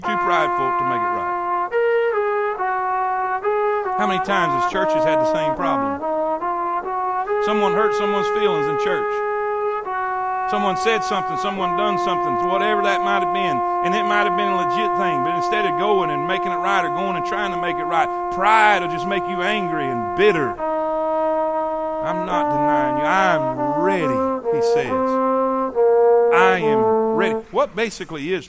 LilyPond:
\new Staff \with { instrumentName = "trombone" } { \time 4/4 \tempo 4 = 70 f'2 ais'8 gis'8 fis'4 | gis'8 fis'8 f'8 dis'4 cis'8 dis'8 f'8 | fis'8 gis'2. fis'8~ | fis'4. f'2~ f'8~ |
f'1~ | f'1 | dis'2 d'4 dis'8 d'8 | c'8 ais8 c'4 ais4 a4 | }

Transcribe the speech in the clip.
too prideful to make it right. How many times has churches had the same problem? Someone hurt someone's feelings in church. Someone said something, someone done something, whatever that might have been, and it might have been a legit thing, but instead of going and making it right or going and trying to make it right, pride will just make you angry and bitter. I'm not denying you. I'm ready, he says. I am ready. What basically is